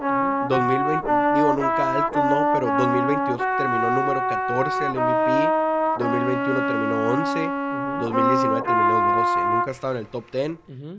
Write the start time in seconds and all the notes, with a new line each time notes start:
0.00 C#4
0.51 F#4
1.06 D4
1.60 E4
2.13 D4
2.62 C#4
3.38 F#4
4.95 D#4
6.01 C#4
8.12 C4
8.65 F4